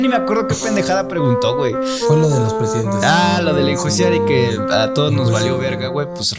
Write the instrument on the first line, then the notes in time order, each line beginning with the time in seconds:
bassoon
0.00 C4
0.58 C3
1.15 B3
1.70 C4
1.99 A#3
2.28 A3
2.83 G3
3.41 F3
3.96 A#3
4.55 C4
5.11 F3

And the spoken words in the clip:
ni me acuerdo qué pendejada preguntó, güey. Fue lo de los presidentes. Ah, Eh, lo del sí. enjuiciar y que a todos nos valió verga, güey. Pues